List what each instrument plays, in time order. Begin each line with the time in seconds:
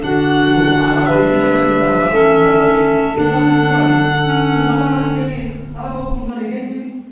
0.00 tuba D3, clarinet D4, saxophone F#4, violin F#5
1.05 tuba G3, saxophone B4, violin E5
2.10 tuba A3, clarinet C#4, saxophone A4
3.16 tuba D3, clarinet D4, violin F#5
4.25 clarinet C#4